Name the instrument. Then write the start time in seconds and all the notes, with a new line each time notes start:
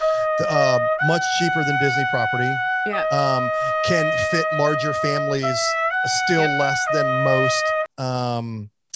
trumpet
0.00 D#5
0.98 F#5
2.92 D#5
5.42 E5
5.90 F#5
6.87 D#5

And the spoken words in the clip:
uh much cheaper than Disney property Yeah. um, can fit larger families still Yep. less than most um,